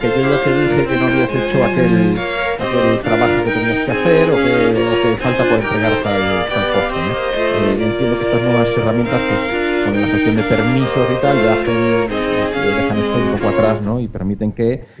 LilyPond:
<<
  \new Staff \with { instrumentName = "violin" } { \time 4/4 \tempo 4 = 139 f''2 g''4 gis''4~ | gis''4 f''4 dis''4 f''4 | g''4 gis''4 f''4 ais''4 | gis''4 g''4 f''4 g''8 f''8 |
dis''2 d''2~ | d''4 f''2 g''4 | f''4 dis''4 f''4 cis''4 | dis''4 f''4 dis''4 cis''4 | }
  \new Staff \with { instrumentName = "violin" } { \time 4/4 c''4. ais'8 c''2~ | c''4 cis''4 c''4 ais'4~ | ais'4 gis'2 cis''4 | c''4 ais'8 c''8 d''2 |
c''2 ais'2~ | ais'1~ | ais'4 c''2 ais'4 | gis'2~ gis'8 fis'8 f'4 | }
  \new Staff \with { instrumentName = "viola" } { \time 4/4 a'8 g'8 f'4 e'4 f'4~ | f'4. ais'8 g'4 f'4 | dis'2 cis'8 dis'8 f'4 | dis'8 f'8 g'8 a'8 ais'8 gis'8 g'4~ |
g'4 f'2.~ | f'4 dis'4 f'4 dis'4 | d'4 g'4 f'2 | dis'4 cis'4 c'4 cis'8 f'8 | }
  \new Staff \with { instrumentName = "cello" } { \time 4/4 f'8 e'8 d'4 c'8 ais8 gis8 g8 | f4 ais4 c'4 d'4 | dis'4 c'4 cis'4 ais4 | c'8 d'8 dis'4 ais4 b4 |
c'8 ais8 a4 ais2~ | ais4 c'4 d'4 dis'4 | ais2 a4 ais4 | c'4 cis'4 gis4 ais8 gis8 | }
>>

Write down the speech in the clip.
que yo ya te dije que no habías hecho aquel, aquel trabajo que tenías que hacer o que, o que falta por entregar tal, tal cosa. ¿no? entiendo que estas nuevas herramientas pues con la gestión de permisos y tal, ya hacen, pues eh, dejan esto un poco atrás, ¿no? Y permiten que